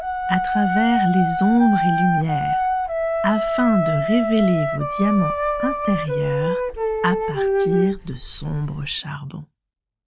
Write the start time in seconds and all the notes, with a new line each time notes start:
0.00 F#5
1.58 G5
2.26 F#5
2.87 E5
4.79 D5
6.07 B4
6.75 A4
7.33 G4